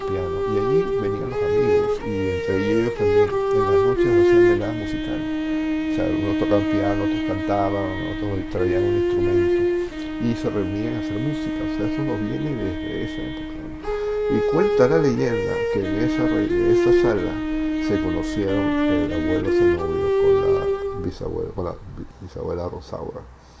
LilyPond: \new Staff \with { instrumentName = "viola" } { \time 4/4 \tempo 4 = 91 g'2 gis'4 ais'4~ | ais'8 gis'8 g'4 f'4 dis'4~ | dis'1~ | dis'4 f'2 dis'4~ |
dis'1~ | dis'4 gis'2 ais'4 | dis'4 f'4 dis'2 | d'4 dis'8 f'8 g'2 | }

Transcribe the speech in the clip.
piano, y allí venían los amigos, y entre ellos también, en las noches hacían veladas musicales. O sea, algunos tocaban piano, otros cantaban, otros traían un instrumento, y se reunían a hacer música. O sea, eso nos viene desde esa época. Y cuenta la leyenda que en esa, esa sala, se conocieron el abuelo Zenobio con la bisabuela, Rosaura.